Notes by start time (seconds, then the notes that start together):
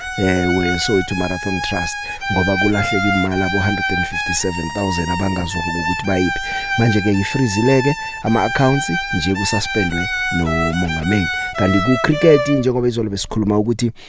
0.00 F#5
1.08 G#5
2.20 G5
2.72 F5
3.31 G5
4.11 G#5
4.39 A#5
5.50 A5
6.04 G5
7.13 A5
8.26 G5
9.34 A5
9.63 G5
9.90 F#5
10.45 E5
10.72 F#5
10.87 G5
11.02 F#5
11.54 E5
12.11 D5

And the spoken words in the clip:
eh we Soweto Marathon Trust ngoba kulahleka imali abo 157000 abangazwa ukuthi bayiphi manje ke ifreezileke ama accounts nje kususpendwe no mongameli kanti ku cricket njengoba izolo besikhuluma ukuthi